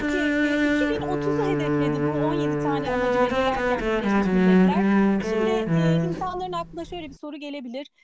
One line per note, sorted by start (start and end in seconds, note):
0.00 0.94 D4
0.97 2.85 D3
2.85 3.30 B3
3.30 3.53 C4
3.55 3.78 B3
3.80 4.03 A3
4.03 4.25 G3
4.25 4.72 F#3
4.73 5.20 G3
5.22 5.66 A3
5.66 6.14 E3